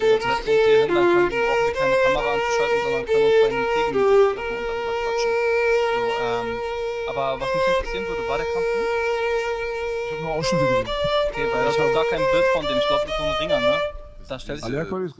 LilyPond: \new Staff \with { instrumentName = "violin" } { \time 4/4 \tempo 4 = 138 a'8 ais'8 a'4 f'4 ais'4 | c''4 ais'2 a'4 | ais'4 g'4 ais'2~ | ais'1~ |
ais'4 c''4 ais'2~ | ais'1 | c''4 d''4 ais'2 | c''4 d''4 dis''4 d''4 | }